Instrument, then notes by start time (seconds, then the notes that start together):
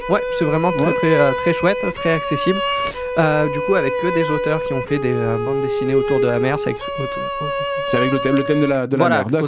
violin
0.00 B4
1.96 C#5
2.93 B4
4.87 G#4
6.80 C#5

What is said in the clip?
Ouais, c'est vraiment très Ouais. très euh, très chouette, très accessible. Du coup, avec que des auteurs qui ont fait des bandes dessinées autour de la mer, c'est avec- le thème, le thème de la, de la voilà, mer, d'accord.